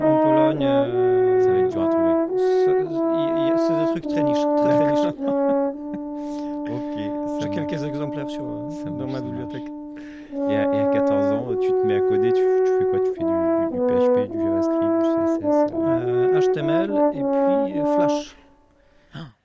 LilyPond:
\new Staff \with { instrumentName = "horn" } { \time 4/4 \tempo 4 = 105 dis'4 cis'8 fis'4. e'4 | fis'4 e'2 d'4~ | d'4 cis'4 d'2~ | d'1~ |
d'2 cis'2 | fis'2. e'4 | b4 e'2 d'8 e'8 | fis'4 e'8 d'8 cis'4 d'4 | }